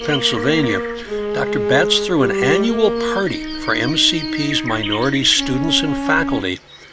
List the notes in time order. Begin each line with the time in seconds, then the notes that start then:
0.00 A#3
1.07 G#3
2.18 G3
2.68 A#3
3.25 D#4
5.36 C#4